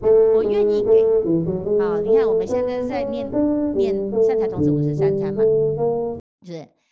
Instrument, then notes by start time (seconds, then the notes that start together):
tuba
0.02 A3
0.43 G#3
0.86 A3
1.24 E3
1.46 F#3
1.64 G#3
2.05 A3
2.49 B3
2.89 C#4
3.32 D4
3.74 G3
4.12 A3
4.57 D3
4.97 G3
5.35 A3
5.77 A#3